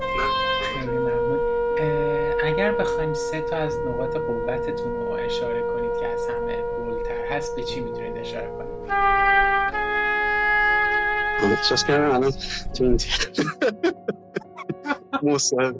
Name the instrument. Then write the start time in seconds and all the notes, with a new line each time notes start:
oboe
0.00 C5
0.84 A#4
8.88 G4
9.72 G#4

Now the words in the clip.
خیلی ممنون. اگر بخوایم سه تا از نقاط قوتتون رو اشاره کنید که از همه بولتر هست به چی می‌تونید اشاره کنید؟ احساس کردم الان تو این